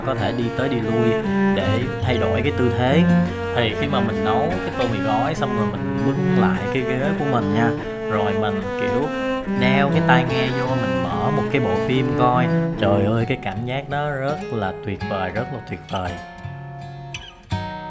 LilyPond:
\new Staff \with { instrumentName = "cello" } { \time 4/4 \tempo 4 = 146 ais,4 ais4 a4 g4 | c'8 ais8 a4 ais4 f4 | ais4 a8 g8 a4 ais8 c'8 | cis'4 gis4 cis4 fis4 |
b8 a8 g8 a8 d4 a4~ | a4 b4 c'4 g4 | e4 a8 b8 c'4 gis4 | a4 d4 e4 a,4 | }